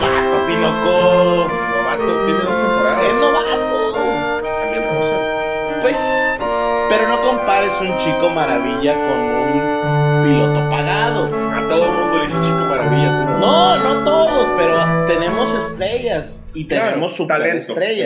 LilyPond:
<<
  \new Staff \with { instrumentName = "oboe" } { \time 4/4 \tempo 4 = 122 c''2. d''4 | dis''4 f''4 d''4 dis''4 | f''4 g''2. | a''4 ais''2 g''4~ |
g''2 fis''2~ | fis''2. e''4 | d''4 e''4 fis''4 e''4~ | e''4 d''2 cis''4 | }
  \new Staff \with { instrumentName = "horn" } { \time 4/4 g'4 a'2 ais'4~ | ais'4 c''4 ais'4. a'8 | ais'1 | c''4 d''2. |
c''4 ais'8 a'2~ a'8~ | a'1~ | a'4 g'4 fis'4 b'4 | a'8 g'8 fis'4 b'4 a'4 | }
  \new Staff \with { instrumentName = "trombone" } { \time 4/4 e'2 f'2 | g'4 f'2 dis'4 | d'4 dis'2.~ | dis'4 f'2. |
dis'4 e'4 d'2~ | d'2. cis'4 | d'4 cis'4 d'2 | cis'4 d'4 e'2 | }
  \new Staff \with { instrumentName = "double bass" } { \time 4/4 c'4 a4 f4 ais4 | a8 g8 a4 ais4 c'4 | ais4 dis'4 dis4 dis'8 d'8 | c'4 ais2 b4 |
c'4 cis'4 d'2 | d2. a4 | fis4 e4 d4 g4 | a4 b4 e4 a4 | }
>>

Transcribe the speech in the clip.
novato, Tinoco. Novato, tiene dos temporadas. Es novato. También Russell. Pues. Pero no compares un chico maravilla con un piloto pagado. A todo mundo le dice chico maravilla, tú. hermano. No, no todos, pero tenemos estrellas y Claro, tenemos talento, superestrella.